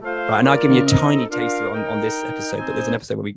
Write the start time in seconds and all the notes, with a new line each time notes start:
0.00 A3 F4 C5 F5
0.42 A#3 A#4 D5
0.84 C4 D#4 D#5
1.09 A4
1.28 D4 F4 A#4 F5
1.71 D#4 G5
2.56 C4 C5 G#5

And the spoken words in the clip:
Right. And I'll give you mm. a tiny taste of it on, on this episode, but there's an episode where we,